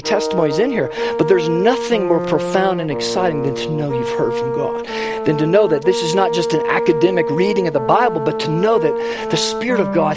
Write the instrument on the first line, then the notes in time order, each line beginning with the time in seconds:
bassoon
0.03 D#3
0.94 A#3
1.90 F3
2.89 A#2
3.88 A#3
4.86 A3
5.82 A#3
7.72 A3
8.71 A#3
9.15 A3
9.68 G3